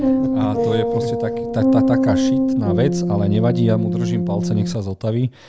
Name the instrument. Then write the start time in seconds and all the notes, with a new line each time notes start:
tuba
0.00 C4
0.53 A#3
1.58 C4
2.64 F3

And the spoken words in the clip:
A to je proste tak, tá, tá, taká šitná vec, ale nevadí, ja mu držím palce, nech sa zotaví.